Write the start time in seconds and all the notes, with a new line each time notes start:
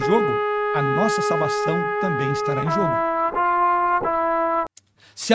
0.00 G#4
2.66 E4
3.35 F4
4.03 E4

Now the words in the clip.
jogo, a nossa salvação também estará em jogo. Se